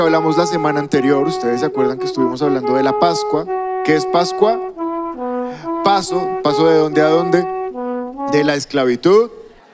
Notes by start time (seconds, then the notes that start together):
0.00 G#4
0.89 F#4
1.71 G#4
1.94 F#4
2.13 E4
2.39 F#4
2.59 G#4
3.42 F#4
4.73 E4
5.14 B3
5.60 E4
6.04 F#4
6.43 G#4
6.87 F#4
7.70 B3
8.13 C#4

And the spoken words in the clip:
hablamos la semana anterior. Ustedes se acuerdan que estuvimos hablando de la Pascua. ¿Qué es Pascua? Paso. ¿Paso de dónde a dónde? De la esclavitud